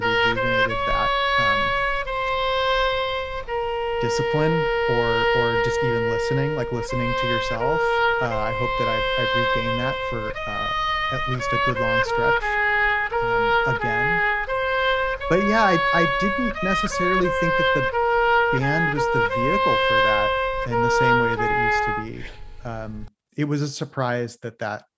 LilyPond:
\new Staff \with { instrumentName = "oboe" } { \time 4/4 \tempo 4 = 87 ais'8 c''8 cis''2 c''4~ | c''4 ais'2.~ | ais'2 c''4 ais'4 | c''2. dis''4~ |
dis''8 cis''8 c''8 ais'8 gis'4 ais'4 | gis'4 c''4 cis''2 | dis''8 cis''8 c''4 ais'4 gis'8 ais'8 | c''2 ais'4 gis'4 | }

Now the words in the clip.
rejuvenated that um discipline or or just even listening like listening to yourself uh, i hope that i've i've regained that for uh at least a good long stretch um again. But yeah i i didn't necessarily think that the band was the vehicle for that in the same way that it used to be. Um it was a surprise that that